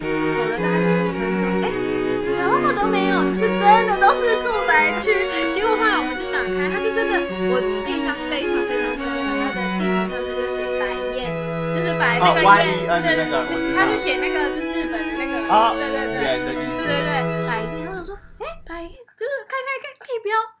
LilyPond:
<<
  \new Staff \with { instrumentName = "violin" } { \time 4/4 \tempo 4 = 107 ais'4 b'4 ais'4 gis'4~ | gis'4 fis'4 cis''4 dis''4 | f''4 fis''2. | gis''4 ais''2 gis''4 |
fis''4. e''8 dis''2 | e''2. fis''4~ | fis''2 gis''2 | fis''4. e''2~ e''8 | }
  \new Staff \with { instrumentName = "violin" } { \time 4/4 fis'4 gis'4 fis'2 | f'4 cis'4 ais'4 b'4~ | b'4 cis''4 b'4 cis''4~ | cis''2. gis'4 |
cis''4 b'8 ais'8 b'2~ | b'1~ | b'2. cis''4~ | cis''4 b'2. | }
  \new Staff \with { instrumentName = "viola" } { \time 4/4 dis'4 cis'2 dis'4 | cis'8 b8 ais4 fis'2 | gis'4 fis'8 e'8 dis'4 fis'4~ | fis'8 f'8 fis'4 cis'8 dis'8 f'8 dis'8 |
cis'4 fis'2. | gis'2. dis'4 | e'4 fis'4 e'2~ | e'4 dis'4 gis'2 | }
  \new Staff \with { instrumentName = "cello" } { \time 4/4 dis4 f4 fis4 b,4 | cis4 fis2 b4 | ais8 gis8 ais4 b4 ais8 fis8 | cis'4 fis8 gis8 ais8 b8 cis'8 b8 |
ais8 gis8 fis4 b2 | e2. b4 | cis'4 dis'4 e'8 dis'8 cis'8 b8 | a4 b4 e2 | }
>>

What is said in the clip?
走了大概十分钟，哎，什么都没有，就是真的都是住宅区。结果后来我们就打开，他就真的，我印象非常非常深刻，他的地图上面就写百宴。就是把那个圆的那个，我知道，他是写那个就是日本的那个，对对对，圆的意思，对对对，百宴。我想说，哎，百宴就是看看看地标，